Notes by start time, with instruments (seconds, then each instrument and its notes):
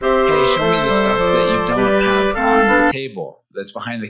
0.01 bassoon C4, clarinet G4, oboe C5, flute E5
0.29 bassoon B3
0.59 bassoon A3, clarinet A4
0.87 bassoon G3
1.16 bassoon F3, flute D5
1.75 bassoon G3, clarinet G4, oboe B4
2.34 bassoon A3, clarinet C4, oboe A4, flute F5
2.66 bassoon B3, clarinet D4